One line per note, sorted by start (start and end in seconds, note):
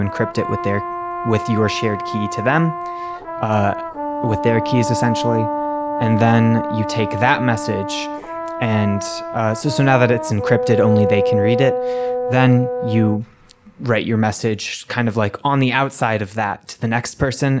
0.00 0.35 E4
0.35 3.20 F4
3.24 3.93 E4
3.93 8.22 D4
8.23 9.64 E4
9.64 10.35 D#4
10.35 13.20 B3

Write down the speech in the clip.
encrypt it with their with your shared key to them uh, with their keys essentially. And then you take that message, and uh, so so now that it's encrypted, only they can read it. Then you write your message kind of like on the outside of that to the next person,